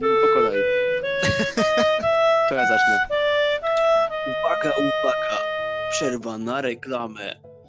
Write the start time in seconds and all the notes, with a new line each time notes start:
0.01 A4
0.51 B4
1.02 C#5
1.56 D#5
2.01 E5
2.55 F#5
3.09 D5
3.61 E5
4.09 D#5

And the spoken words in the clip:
po kolei. To ja zacznę. Uwaga, uwaga. Przerwa na reklamę.